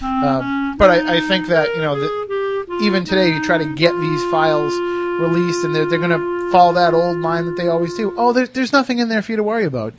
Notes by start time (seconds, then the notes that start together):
0.01 C4
0.37 C#4
0.77 D#4
1.51 A#4
1.91 G#4
2.27 G4
2.67 F4
3.04 D#4
3.78 F4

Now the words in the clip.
Uh, but I, I think that you know that even today you try to get these files released and they're they're going to follow that old line that they always do. Oh, there, there's nothing in there for you to worry about.